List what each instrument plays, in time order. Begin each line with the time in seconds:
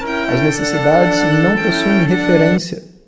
0.00 cello C#4, horn E4, oboe A#4
0.06 violin G5
0.28 oboe A4
0.52 horn D4, cello D4, violin F#5
1.56 cello C#4, horn E4, violin G5
2.06 horn D4, cello D4, violin F#5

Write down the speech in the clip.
as necessidades não possuem referência